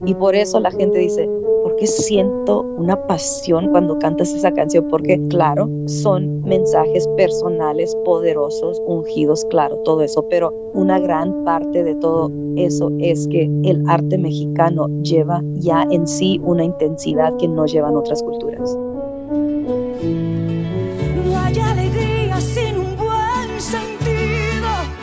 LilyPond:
\new Staff \with { instrumentName = "tuba" } { \time 4/4 \tempo 4 = 84 fis4 gis4 a4 b4 | cis'4 d'2 d4~ | d4 a2.~ | a2. d'4~ |
d'4 d2.~ | d2 d'4 cis'4 | b4 ais4 b8 cis'8 d'8 b8 | e4 fis4 b,2 | }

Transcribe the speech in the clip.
Y por eso la gente dice, porque siento una pasión cuando cantas esa canción, porque claro, son mensajes personales, poderosos, ungidos, claro, todo eso, pero una gran parte de todo eso es que el arte mexicano lleva ya en sí una intensidad que no llevan otras culturas. No hay alegría sin un buen sentido,